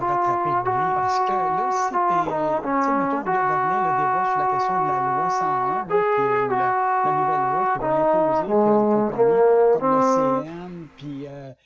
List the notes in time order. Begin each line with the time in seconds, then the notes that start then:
0.00 F4
0.64 F#4
1.92 F4
2.29 D#4
2.63 C#4
3.25 F#4
5.89 G#4
6.50 F#4
7.81 D#4
8.46 G#3
9.15 A#3
9.79 C4